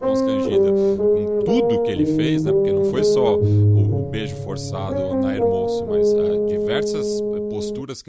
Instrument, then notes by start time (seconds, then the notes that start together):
tuba
0.01 C4
0.50 G3
0.97 G#3
1.47 A#3
1.95 D#3
2.45 G3
2.96 G#3
3.39 G#2
3.90 C#3
4.88 C#4
5.10 C4
5.38 A#3
5.86 G#3